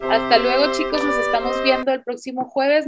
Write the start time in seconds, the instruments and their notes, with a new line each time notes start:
0.00 bassoon C3, clarinet G4, oboe C5, flute E5
0.44 bassoon C4
0.90 bassoon B3, oboe D5, flute D5
1.38 bassoon C4, oboe C5, flute D#5